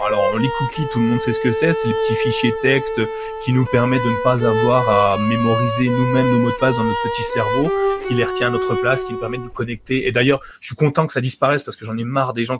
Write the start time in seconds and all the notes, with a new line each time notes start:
0.00 C5
0.36 A#4
0.73 A4
3.65 B4
4.39 A4
4.73 B4
5.12 C#5
5.85 B4
6.58 A#4
7.29 B4
7.64 G4
8.04 F#4